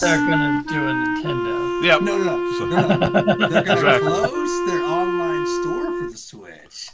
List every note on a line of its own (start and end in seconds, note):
0.01 0.62 D4
0.63 1.22 D#4
1.22 3.67 F4
3.69 4.30 G4
4.30 6.12 F4